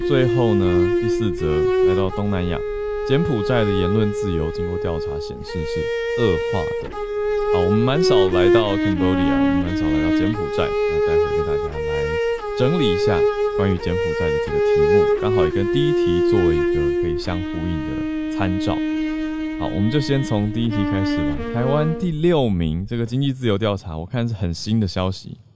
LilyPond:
\new Staff \with { instrumentName = "viola" } { \time 4/4 \tempo 4 = 87 f'2 fis'4 gis'4~ | gis'1 | ais'2 gis'4. fis'8 | f'8 dis'8 cis'4 dis'4 gis'4~ |
gis'4 ais'4 gis'2 | ais'4 gis'4 fis'8 f'4.~ | f'4 dis'2.~ | dis'2 d'4 ais4 | }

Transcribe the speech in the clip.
最后呢，第四则来到东南亚，柬埔寨的言论自由经过调查显示是恶化的。好，我们蛮少来到 Cambodia，我们蛮少来到柬埔寨。那待会跟大家来整理一下关于柬埔寨的这个题目，刚好也跟第一题作为一个可以相呼应的参照。好，我们就先从第一题开始吧。台湾第六名，这个经济自由调查，我看是很新的消息。